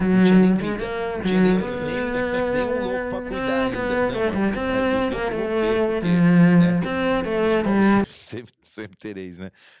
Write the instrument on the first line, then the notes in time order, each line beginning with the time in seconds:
cello
0.00 F#3
0.60 G#3
0.79 A#3
1.24 F#3
1.60 B3
3.32 C4
3.74 B3
4.13 A3
4.34 G3
4.54 C4
5.12 A#3
5.31 A3
6.02 F3
6.84 C4
7.24 A3
7.65 G3